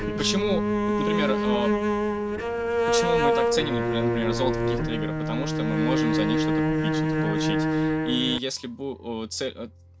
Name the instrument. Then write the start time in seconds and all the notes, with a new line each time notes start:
cello
0.00 G#3
2.39 A#3
3.59 A#2
4.78 D#3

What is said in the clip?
Почему, вот, например, а, Почему мы так ценим, например, например, золото в каких-то играх? Потому что мы можем за них что-то купить, что-то получить. И если бу- э,